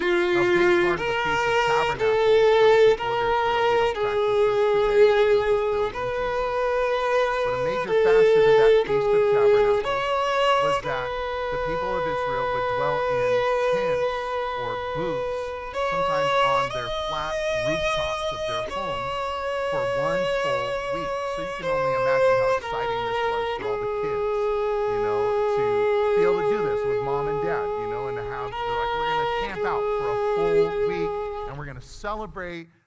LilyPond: \new Staff \with { instrumentName = "violin" } { \time 4/4 \tempo 4 = 61 f'4 ais'4 a'4 ais'4 | gis'2 b'2 | a'4 gis'4 cis''4 b'4~ | b'1 |
cis''4 dis''2 cis''4~ | cis''2 c''4 ais'4 | gis'1~ | gis'4 ais'4 gis'2 | }